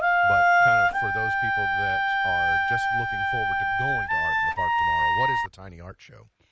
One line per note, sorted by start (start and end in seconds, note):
0.00 0.91 F5
0.91 4.07 G5
4.07 4.53 A5
4.56 5.46 A#5